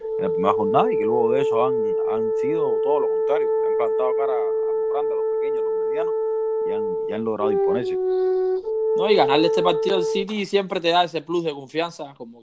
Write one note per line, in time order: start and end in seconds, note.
0.00 7.38 A4
7.38 7.79 G4
7.79 8.62 F#4
8.63 10.27 A4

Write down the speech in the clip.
en la primera jornada y que luego de eso han, han sido todo lo contrario, han plantado cara a los grandes, a los pequeños, a los medianos y han, han logrado imponerse. No, y ganarle este partido al City siempre te da ese plus de confianza, como